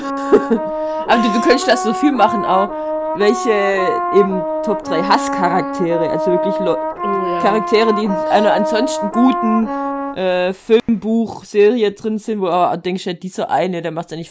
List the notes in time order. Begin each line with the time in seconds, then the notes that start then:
0.00 C#4
0.54 D#4
1.09 F4
1.60 F#4
2.16 F4
2.68 D#4
3.19 F#4
3.75 F4
4.29 D#4
4.82 C#4
5.88 D#4
6.96 F4
8.06 D#4
9.12 F4
9.63 C#4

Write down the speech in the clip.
Aber du, du könntest das so viel machen auch. Welche eben Top 3 Hasscharaktere, also wirklich Lo oh ja. Charaktere, die in einer ansonsten guten äh, Filmbuch, Serie drin sind, wo du denkst, ja, dieser eine, der macht ja nicht